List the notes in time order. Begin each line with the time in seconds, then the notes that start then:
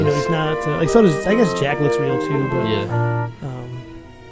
0.00 A3 F4 C5
0.44 A#3 A#4 D5
0.83 G3 G4 D#5
1.24 F3 C4 A4
1.66 A#3 F4 D5
2.06 D#3 G4 C5
2.30 A3
2.41 G3
2.47 F3 A3 F4
2.88 A#2 D4 A#4